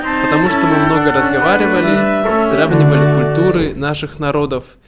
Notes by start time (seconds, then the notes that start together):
0.00 C4 D#4 C5 A5
0.45 C#4 E4 A4
0.70 G5
0.90 D4 F#5
1.17 C#4
1.38 B3 B4
1.57 A3
1.81 G3 E5
2.25 A3 C#4 A4
2.50 G4
2.68 D3 A3 F#4 D5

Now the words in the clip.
потому что мы много разговаривали, сравнивали культуры наших народов